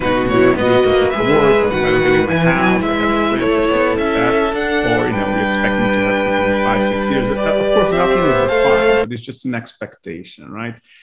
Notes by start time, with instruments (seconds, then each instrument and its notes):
0.00 cello B2, viola D#4, violin F#4 B4
0.29 viola E4, violin C#5
0.54 cello B3, viola F#4, violin B4 D#5
0.84 cello A#3
1.09 cello G#3, viola G#4, violin E5
1.70 cello D#3, viola F#4, violin F#5
2.26 cello E3, viola E4, violin G#5
2.54 cello F#3
2.80 cello G#3, violin E5
3.39 cello A3, violin A4 C#5
3.69 cello B3
3.97 cello C#4, violin E5
4.52 cello D4, viola D4, violin F#5
5.10 cello G3, violin B4 G5
7.36 viola G4, violin D5
7.91 cello C4, violin C5 E5
8.20 cello B3
8.47 cello A3, viola A4, violin F5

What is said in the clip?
I can, you know, I'm doing something for work. I'm renovating my house. I have a trip or something like that or you know you expect me to have treatment in five six years. Uh, of course nothing is defined but it's just an expectation right?